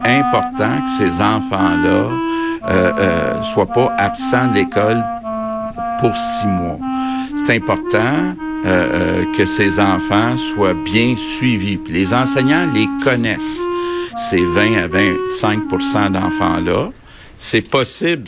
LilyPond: \new Staff \with { instrumentName = "clarinet" } { \time 4/4 \tempo 4 = 115 b4 c'2 d'4 | e'4 a2 ais4 | c'4 ais4 a4 ais4~ | ais4 c'4 d'8 dis'8 f'8 d'8 |
dis'1~ | dis'2. cis'4~ | cis'4. dis'8 f'4 ais8 f'8~ | f'8 fis'4 f'16 dis'16 cis'4 dis'4 | }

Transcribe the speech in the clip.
important que ces enfants-là euh, euh, soient pas absents de l'école pour six mois c'est important euh, euh, que ces enfants soient bien suivis. les enseignants les connaissent, ces 20 à 25% d'enfants-là. C'est possible,